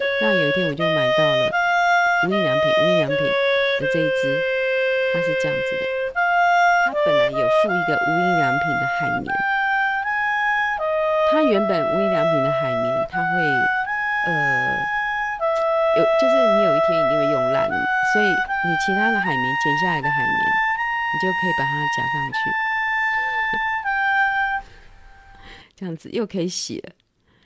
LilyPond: \new Staff \with { instrumentName = "clarinet" } { \time 4/4 \tempo 4 = 78 cis''4 dis''4 f''4 dis''4 | cis''4 c''2. | f''4 d''8 dis''8 f''2 | g''4 gis''4 dis''4 e''4~ |
e''4 fis''4 gis''2 | e''2. fis''4 | g''4 ais''4 a''4 ais''4~ | ais''4 a''2 g''4 | }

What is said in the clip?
那有一天我就买到了无印良品，无印良品的这一支，它是这样子的，它本来有附一个无印良品的海绵，它原本无印良品的海绵，它会呃。有，就是你有一天一定会用烂了嘛，所以你其他的海绵剪下来的海绵，你就可以把它夹上去，这样子又可以洗了。